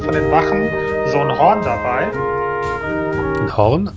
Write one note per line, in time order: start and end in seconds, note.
0.00 0.69 D#3
0.00 0.71 A#3
0.00 0.69 G4
0.00 1.41 D#5
0.69 1.40 G3
0.69 2.14 D#4
0.69 1.40 A#4
1.40 2.12 G#3
1.40 2.81 G#4
1.40 2.12 C5
2.12 2.83 C#3
2.12 2.81 F4
2.12 3.50 A#4
2.81 3.50 D#3
2.81 3.16 D#4
2.81 3.50 G4
3.21 3.50 C#4